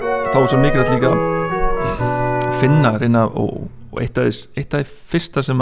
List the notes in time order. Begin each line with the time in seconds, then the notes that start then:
0.00 A#3 F#4 C#5 F#5
0.25 E5
0.49 B3 D#5
0.75 G#4 B4
0.87 A4
1.00 E3 G#4 C#5
1.49 F#3 F#4 A#4
1.75 E4
1.98 B2 D4 F#4 B4